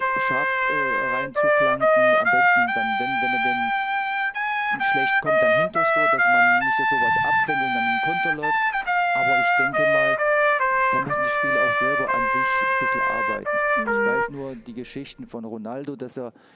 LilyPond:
\new Staff \with { instrumentName = "trumpet" } { \time 4/4 \tempo 4 = 134 c''2. d''4 | dis''4 f''4 g''2~ | g''4.~ g''16 gis''4 g''4 dis''16~ | dis''8. e''4 f''4 a''4~ a''16~ |
a''8. g''2 a''8. g''16 f''16~ | f''4.~ f''16 dis''4 d''4 c''16~ | c''8. d''2~ d''16 c''4~ | c''2 d''4 ais'4 | }